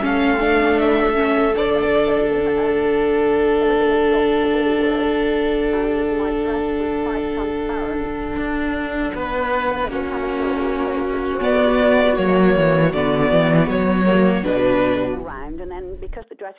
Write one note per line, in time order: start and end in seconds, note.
0.00 1.53 A3
0.00 0.38 C#4
0.00 9.15 A4
0.00 0.79 F5
0.39 1.14 D4
0.79 1.55 E5
1.14 1.52 C#4
1.53 8.36 D3
1.53 9.88 D4
1.53 2.28 D5
2.28 11.39 F#5
8.36 9.12 D4
9.14 9.87 B3
9.14 9.90 B4
9.87 11.39 A#3
9.87 11.40 C#4
9.87 15.22 F#4
11.40 12.15 B3
11.40 12.17 B3
11.40 12.16 D5
12.15 12.55 F#3
12.15 12.91 A#3
12.15 12.92 C#5
12.55 12.93 E3
12.93 13.31 D3
12.93 14.06 B3
12.93 13.69 D5
13.31 13.68 E3
13.68 14.44 F#3
13.68 14.44 C#5
14.06 14.43 A#3
14.43 15.22 B2
14.43 15.19 D4
14.43 15.19 B4